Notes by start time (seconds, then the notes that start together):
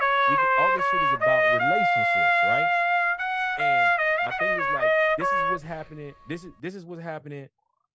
0.00 C#5
0.37 C5
0.78 C#5
1.20 D#5
1.59 F5
3.18 F#5
3.58 F5
3.98 D#5
4.17 F5
4.30 F#5
4.39 D#5
4.58 C#5
4.79 D#5
5.20 C#5